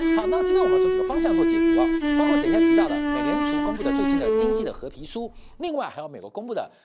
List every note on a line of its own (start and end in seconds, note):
0.00 0.21 E4
0.21 1.09 F#4
1.13 2.01 E4
2.01 2.44 D4
2.44 2.87 E4
2.87 3.76 D4
3.82 4.22 C#4
4.22 4.66 A3